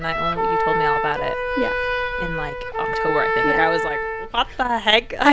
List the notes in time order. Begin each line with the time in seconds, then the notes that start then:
0.00 E5
0.36 A4
1.14 B4
2.73 A4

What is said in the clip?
night when you told me all about it. Yeah. In like October, I think. Like I was like, "What the heck?" I,